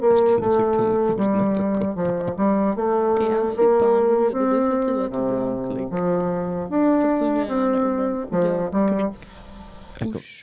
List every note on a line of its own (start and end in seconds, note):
0.00 0.39 A#3
0.39 1.16 A3
1.16 1.95 G3
1.95 2.34 F3
2.36 2.75 G3
2.75 3.54 A3
3.56 4.31 A#3
4.31 5.10 C4
5.10 5.89 C3
5.90 6.69 F3
6.69 7.47 D4
7.47 8.26 C4
8.31 8.70 F3
8.71 9.11 G3